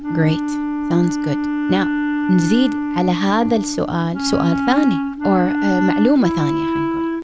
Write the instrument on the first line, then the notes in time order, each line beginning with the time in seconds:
clarinet
0.00 D4
4.11 C#4
5.16 D4
6.18 E4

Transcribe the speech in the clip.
Great. Sounds good. Now نزيد على هذا السؤال سؤال ثاني or uh, معلومة ثانية خلينا نقول.